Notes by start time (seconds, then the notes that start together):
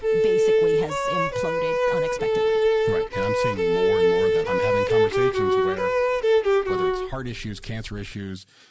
0.00 A4
0.89 C#5
1.32 B4
2.18 A4
3.11 B4
3.56 A4
4.45 B4
4.88 A4
5.12 G4
5.34 F#4
5.77 B4
6.21 A4
6.43 G4
6.65 F#4